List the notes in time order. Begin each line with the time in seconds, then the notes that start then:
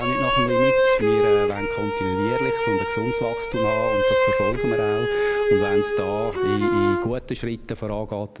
0.00 C#5
0.49 C5
1.00 G#4
1.54 A#4
3.52 C5
4.55 G#4
6.35 F#4
6.60 F4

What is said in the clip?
auch nicht nach dem Limit. Wir äh, wollen kontinuierlich so ein gesundes Wachstum haben und das verfolgen wir auch. Und wenn es da in, in guten Schritten vorangeht,